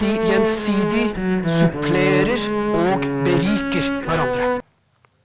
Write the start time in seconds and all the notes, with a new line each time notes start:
0.00 A3
0.57 G#3
1.16 F#3
1.43 E3
1.73 D3
2.28 G#3
2.88 C#3
3.45 C#4
4.04 B3